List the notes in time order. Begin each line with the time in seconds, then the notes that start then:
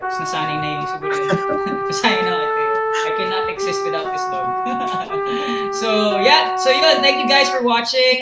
0.01 F#4
1.01 G4
2.02 A4
3.56 G4
4.04 F#4
5.09 G4
6.09 F#4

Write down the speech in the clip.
Kasi nasanay na yung siguro yung, nasanay na ako kay I cannot exist without this dog. so, yeah. So, yun. Thank you guys for watching.